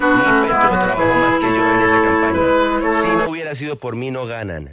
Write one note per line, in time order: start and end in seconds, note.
0.00 0.22 B3
0.00 0.23 D4
0.00 0.46 F#4
0.00 1.41 B4
0.23 0.48 A3
0.23 0.46 C#4
0.46 0.69 G#3
0.46 0.96 B3
0.46 0.70 E4
0.69 0.92 F#3
0.69 0.95 F#4
0.95 1.41 E3
0.95 3.27 E4
0.95 1.40 G#4
1.40 2.34 A3
1.40 2.33 A4
1.40 2.34 C#5
2.33 2.81 G#3
2.33 2.80 B4
2.80 3.27 A3
2.80 3.03 A4
2.80 3.27 C#5
3.03 3.26 G#4